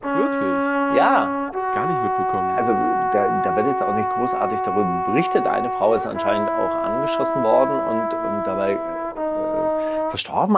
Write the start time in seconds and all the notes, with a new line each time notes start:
0.02 C#4
1.53 F#4
6.11 E4
9.15 D#4